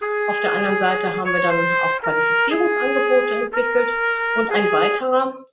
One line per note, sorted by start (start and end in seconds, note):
0.01 1.25 G#4
1.25 1.49 C#5
1.49 1.99 C5
2.02 2.50 A#4
2.50 3.50 G#4
3.52 4.50 A#4
4.50 5.00 G#4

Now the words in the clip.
Auf der anderen Seite haben wir dann auch Qualifizierungsangebote entwickelt. Und ein weiterer